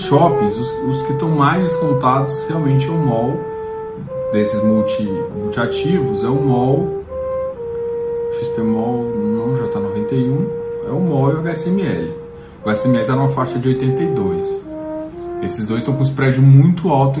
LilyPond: \new Staff \with { instrumentName = "horn" } { \time 4/4 \tempo 4 = 119 fis'8 gis'8 a'2 b'4 | a'1 | c''2 ais'8 gis'8 g'4~ | g'2 c''4 ais'4~ |
ais'1~ | ais'1~ | ais'4 c''4 ais'8 f'8 g'4~ | g'4 dis'4 f'4 dis'4 | }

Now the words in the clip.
shoppings, os, os que estão mais descontados realmente é o mall desses multi, multiativos, é o mall, XP Mall não, já está 91, é o mall e o HSML. O HSML está numa faixa de 82. Esses dois estão com spread muito alto